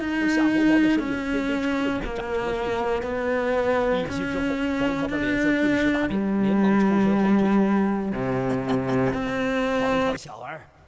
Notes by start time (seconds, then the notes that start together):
0.00 D#4
0.98 C#4
2.04 A#3
3.02 B3
4.09 C#4
5.09 D4
6.09 G3
8.12 C3
9.13 C4